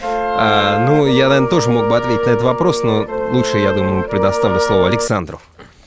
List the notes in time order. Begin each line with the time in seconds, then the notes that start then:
0.00 A3 F4 C5 F5
1.02 A#3 A#4 D5
3.06 A3 C5
4.07 A#3 A#4 D5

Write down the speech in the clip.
А, ну, я, наверное, тоже мог бы ответить на этот вопрос, но лучше, я думаю, предоставлю слово Александру.